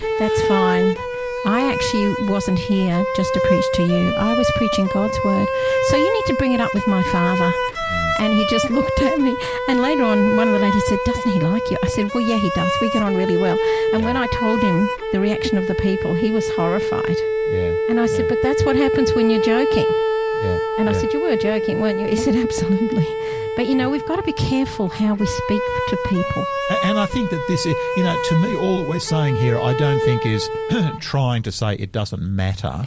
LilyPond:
\new Staff \with { instrumentName = "violin" } { \time 4/4 \tempo 4 = 62 a'4 b'2 c''4 | d''4 c''2 b'4 | e''8 d''8 c''8 b'2~ b'8~ | b'8 cis''4 a'4 b'4 a'8~ |
a'1~ | a'1~ | a'2 b'4 cis''4 | b'2 a'2 | }